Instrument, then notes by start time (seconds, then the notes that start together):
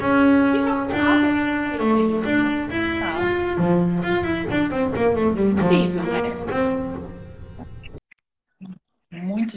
double bass
0.00 C#4
0.92 D4
1.79 A3
2.25 D4
2.70 E4
3.14 F4
3.57 F3
4.03 F4
4.23 E4
4.50 D4
4.70 C4
4.95 A#3
5.15 A3
5.36 G3
5.60 F3
6.03 A#3
6.50 C4